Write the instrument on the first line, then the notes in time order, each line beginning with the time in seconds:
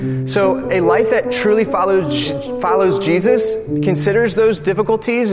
tuba
0.00 C3
0.42 C4
0.62 B3
0.81 A3
1.23 B3
1.65 C#4
2.02 D4
2.25 C#4
2.45 B3
2.66 A3
2.85 G3
3.23 A3
3.67 D3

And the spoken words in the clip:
So a life that truly follows, follows Jesus considers those difficulties